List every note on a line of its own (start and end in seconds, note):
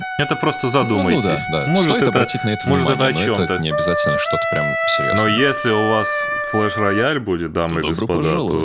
0.00 3.65 F#5
3.69 4.25 D5
4.25 5.36 E5
5.36 7.06 D5